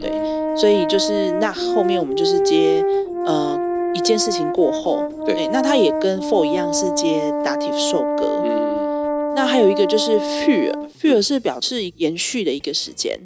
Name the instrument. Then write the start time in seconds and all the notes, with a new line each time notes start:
horn
0.00 D#4
1.55 F4
2.05 G4
3.05 F4
4.57 D#4
4.84 D4
5.09 D#4
6.10 D4